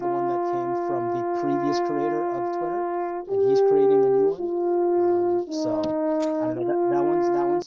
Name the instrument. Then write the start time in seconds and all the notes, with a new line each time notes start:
horn
0.00 F4
3.27 G4
4.38 F4
5.47 D#4
6.55 F4